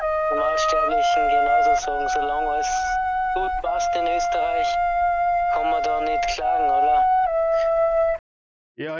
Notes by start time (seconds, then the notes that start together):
0.00 D#5
0.88 F5
1.80 F#5
3.64 F5
6.37 F#5
7.26 E5